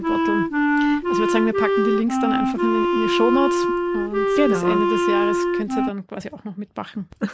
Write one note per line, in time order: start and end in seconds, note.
0.00 0.49 E4
0.49 1.01 D4
1.01 1.51 F4
1.51 2.02 G4
2.06 2.55 C4
2.55 4.09 F4
4.10 4.61 G4
4.61 5.63 F4
5.65 5.89 C4